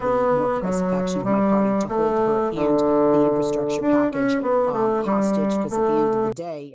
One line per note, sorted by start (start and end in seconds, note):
0.00 0.61 B3
0.61 1.23 F#3
1.23 1.87 G3
1.88 2.51 A3
2.55 3.81 D3
3.81 4.11 D4
4.11 4.42 C#4
4.42 4.72 B3
4.72 5.04 A3
5.04 5.67 G3
5.70 6.32 A3